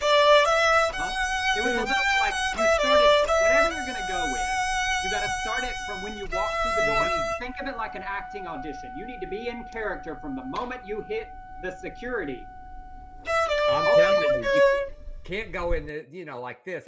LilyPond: \new Staff \with { instrumentName = "violin" } { \time 4/4 \tempo 4 = 129 d''4 e''4 fis''2 | g''4 fis''8 e''8 d''4 e''4 | fis''1~ | fis''4. e''2~ e''8 |
fis''1~ | fis''1~ | fis''1~ | fis''8 e''8 d''2 cis''4 | }